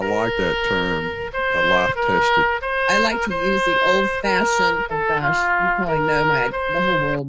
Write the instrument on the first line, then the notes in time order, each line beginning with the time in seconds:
oboe
0.00 A#4
1.33 C5
1.95 A#4
2.61 C5
3.10 A#4
3.29 C5
4.23 A#4
4.89 A4
5.21 F4
5.87 A#4
6.52 C5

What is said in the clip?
like that term, a life tested. I like to use the old fashioned, oh gosh, you probably know my, the whole world